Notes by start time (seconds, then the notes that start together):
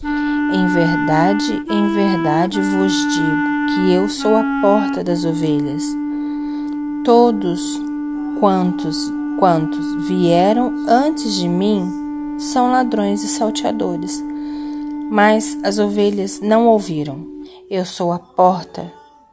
0.02 D4
1.66 E4
2.50 D4
4.16 C#4
5.02 D4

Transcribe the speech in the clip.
Em verdade, em verdade vos digo que eu sou a porta das ovelhas. Todos quantos quantos vieram antes de mim são ladrões e salteadores, mas as ovelhas não ouviram. Eu sou a porta.